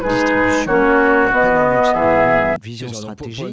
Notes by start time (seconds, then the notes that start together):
0.00 G#3 D#4 G#4 B4
0.65 A#3 C#4 F#4 C#5
1.31 B3 D#5
1.93 E3 G#4 E5